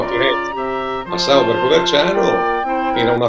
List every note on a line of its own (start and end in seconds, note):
0.00 0.54 C#3
0.00 0.52 F4
0.00 0.54 D5
0.00 1.06 A#5
0.52 1.05 C3
0.52 1.05 G4
0.52 1.05 E5
1.05 2.11 F3
1.05 2.63 F4
1.05 2.11 C5
1.05 2.12 A5
2.12 2.63 A#3
2.12 2.66 D5
2.12 3.18 G5
2.63 3.16 C4
2.63 3.17 E4
2.63 2.92 C5
2.92 3.18 A#4